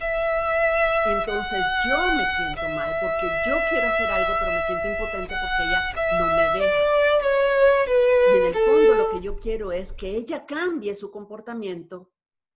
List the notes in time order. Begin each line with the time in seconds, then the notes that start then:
0.00 E5
1.27 F#5
2.56 E5
5.28 F#5
5.95 E5
6.59 D5
7.22 C#5
7.87 B4
8.53 A4